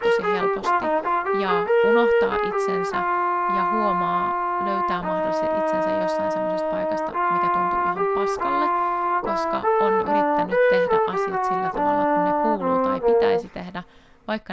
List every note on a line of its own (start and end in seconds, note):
0.01 0.22 A#4
0.23 0.39 G#4
0.39 0.60 G4
0.65 0.82 F4
0.82 1.03 D#4
1.04 1.25 F4
1.25 1.46 G4
1.47 1.66 G#4
1.66 2.29 A#4
2.31 2.52 G#4
2.52 2.92 G4
2.92 5.02 F4
5.03 7.13 D#4
7.13 7.96 F4
7.96 8.38 G4
8.39 9.23 F4
9.25 9.62 E4
9.62 10.04 A4
10.06 10.48 D4
10.50 10.88 B4
10.88 11.09 A4
11.12 11.32 G4
11.32 11.74 F#4
11.76 12.59 D4
12.59 13.00 C4
13.00 13.42 A#3